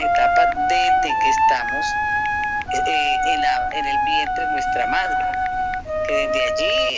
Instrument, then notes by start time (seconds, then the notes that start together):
flute
0.00 F5
0.54 F#5
1.07 A5
1.57 G#5
2.66 F#5
3.71 G#5
4.24 F#5
5.85 D#5